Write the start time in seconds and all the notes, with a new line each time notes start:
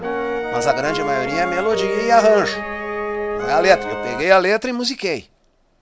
0.00 A#3 C#4 A#4 F#5
0.42 D#4
0.83 G#3 F4 C#5 F5
1.28 C#4
1.69 G3 A#4 D#5
2.52 G#3 G#4
3.39 C5 F#5
3.81 D#4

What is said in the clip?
mas a grande maioria é melodia e arranjo. Não é a letra. Eu peguei a letra e musiquei.